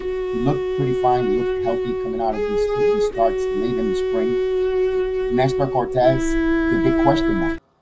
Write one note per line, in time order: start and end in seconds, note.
0.00 2.32 F#4
2.32 3.10 G#4
3.13 6.02 F#4
6.02 7.58 E4